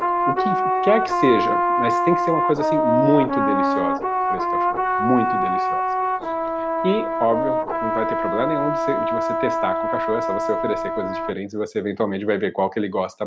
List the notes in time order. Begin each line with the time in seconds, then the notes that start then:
0.00 F4
0.36 F#4
1.09 F4
2.58 D#4
3.27 C#4
4.01 F#4
4.38 F4
4.76 F#4
6.21 E4
7.29 D#4
7.70 E4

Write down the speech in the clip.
o que quer que seja, mas tem que ser uma coisa assim muito deliciosa para esse cachorro, muito deliciosa. E, óbvio, não vai ter problema nenhum de, ser, de, você testar com o cachorro, é só você oferecer coisas diferentes e você eventualmente vai ver qual que ele gosta